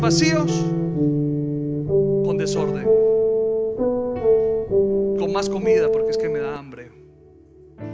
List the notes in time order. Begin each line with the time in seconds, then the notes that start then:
0.00 E3
0.93 D3
1.87 G3
2.83 A3
3.78 B3
4.21 A3
4.70 G3
5.61 A3